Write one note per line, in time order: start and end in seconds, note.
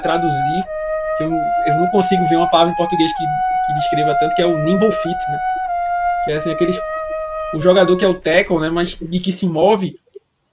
0.00 0.63 F#5
0.64 1.27 D#5
1.28 1.88 F5
1.88 2.51 F#5
2.53 3.15 G#5
3.15 3.78 F#5
3.78 4.41 F5
4.41 5.04 D#5
5.04 5.67 F#5
5.67 6.30 F5
6.32 7.58 D#5
7.58 8.21 C#5